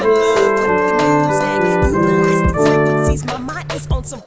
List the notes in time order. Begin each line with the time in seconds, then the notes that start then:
0.00 A3 E4 A4 C5
0.34 G3
0.66 F#3 D4
0.98 D3
1.27 G3 G4 B4
1.57 F3
1.91 E3 G3 C5
2.53 D3 A3 F#4 D5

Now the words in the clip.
in love with the music. Utilize the frequencies, my mind is on some